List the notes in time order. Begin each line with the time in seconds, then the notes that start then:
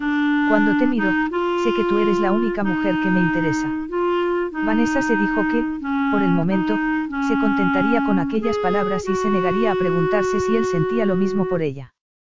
0.00 D4
0.96 D#4
1.30 F4
2.61 D#4
3.88 F4
4.50 D#4
5.79 C#4
6.47 D#4
7.08 C#4
8.39 G#4
9.03 F#4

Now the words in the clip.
Cuando te miro, sé que tú eres la única mujer que me interesa. Vanessa se dijo que, por el momento, se contentaría con aquellas palabras y se negaría a preguntarse si él sentía lo mismo por ella.